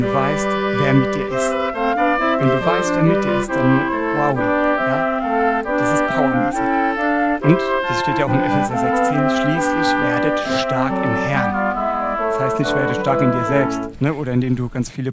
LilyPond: <<
  \new Staff \with { instrumentName = "flute" } { \time 4/4 \tempo 4 = 138 d''2. e''4 | f''4 e''4 d''2 | c''2 d''4 e''4 | f''4 d''4 e''8 f''8 g''4 |
f''4 c''4 a''4 g''4 | f''4 e''4 g''4 d''4 | e''4 d''2 e''8 d''8 | cis''4 b'2 a'4 | }
  \new Staff \with { instrumentName = "oboe" } { \time 4/4 b'2. c''8 b'8 | c''8 d''4 c''4. b'4 | g'4 a'4 g'2 | a'4 g'2 a'4~ |
a'4 c''2 b'4 | a'4 g'2.~ | g'4 a'4 g'8 f'8 e'4~ | e'4 fis'4 e'2 | }
  \new Staff \with { instrumentName = "clarinet" } { \time 4/4 g'1 | c'8 d'8 e'8 g'8 a'8 d'8 g'8 f'8 | e'2 d'4 c'4~ | c'4 d'4 c'8 d'8 e'4 |
d'4 g'4 f'8 e'8 d'4 | c'2 d'2 | c'2 b2 | a4. gis16 fis16 gis4 cis'4 | }
  \new Staff \with { instrumentName = "bassoon" } { \time 4/4 g2. c'4 | a8 b8 c'4 f4 g4 | c4 a4 b4 c'4 | a4 b4 c'4 cis'4 |
d'4 e'4 f'4 f8 g8 | a8 b8 c'4 b2 | c'4 fis4 g4 gis4 | a4 d4 e4 a,4 | }
>>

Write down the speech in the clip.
du weißt, wer mit dir ist. Wenn du weißt, wer mit dir ist, dann wowi, ja, das ist powermäßig. Und, das steht ja auch in Epheser 6,10, schließlich werdet stark im Herrn. Das heißt nicht, werde stark in dir selbst ne, oder indem du ganz viele